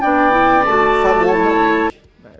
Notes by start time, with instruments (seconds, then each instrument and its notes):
0.00 bassoon B3, clarinet D4, oboe D5, flute G5
0.30 clarinet E4
0.65 bassoon A3, clarinet F#4, flute A5
1.26 clarinet E4, oboe C#5